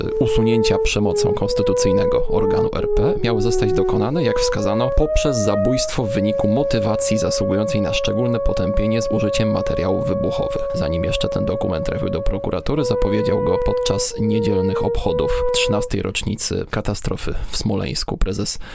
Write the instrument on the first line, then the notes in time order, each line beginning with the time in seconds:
horn
0.00 A4
0.93 G#4
1.39 B4
2.26 A4
2.74 G#4
3.17 F#4
4.12 B4
4.56 C#5
5.00 D#5
5.94 C#5
12.73 B4
14.10 A#4
15.01 B4